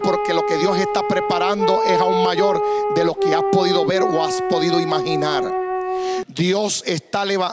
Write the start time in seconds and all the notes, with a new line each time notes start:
0.00 G#4
1.57 A4
2.32 G#4
3.15 G4
3.90 F#4